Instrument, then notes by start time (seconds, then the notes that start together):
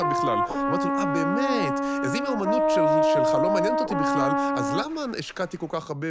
trombone
0.00 F4
0.52 C#4
2.43 D#4
3.91 C#4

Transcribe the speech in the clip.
בכלל. אמרתי לו, אה, באמת? אז אם האומנות של, שלך לא מעניינת אותי בכלל, אז למה השקעתי כל כך הרבה